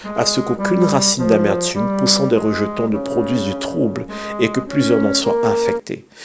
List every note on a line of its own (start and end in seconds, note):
0.04 0.57 G#3
0.57 1.15 G3
1.18 1.74 F3
1.74 2.32 G3
2.34 2.89 G#3
2.89 4.06 C#3
4.08 4.66 G#3
4.67 5.23 C#4
5.23 5.80 A#3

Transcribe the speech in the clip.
à ce qu'aucune racine d'amertume poussant des rejetons ne produise du trouble et que plusieurs n'en soient infectés.